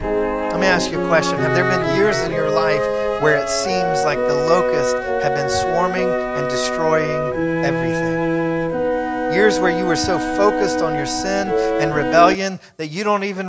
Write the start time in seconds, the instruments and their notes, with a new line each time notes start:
0.00 tuba G#3, cello C4, horn D#4, flute G#4
0.71 tuba F#3
0.91 tuba F3, cello C#4, horn G#4, flute C#5
1.36 tuba C3, cello F#4, flute D#5
1.81 tuba C#3, cello E4, flute E5
2.04 cello F#4, horn A#4
2.29 tuba G#3, cello G#4, horn C5, flute D#5
3.19 tuba C#4, horn C#5, flute E5
3.64 tuba A#3, cello F#4, flute F#5
4.09 tuba B3, horn B4, flute D#5
5.01 tuba A#3, horn C#5, flute F#5
5.94 tuba B3, horn B4, flute D#5
7.31 tuba E3, cello E4, flute G#5
8.70 tuba B3, cello D#4, flute F#5
11.45 tuba A3, cello E4, horn C#5
11.90 tuba B3, cello D#4, horn B4
12.13 horn A4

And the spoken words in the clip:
Let me ask you a question. Have there been years in your life where it seems like the locusts have been swarming and destroying everything? Years where you were so focused on your sin and rebellion that you don't even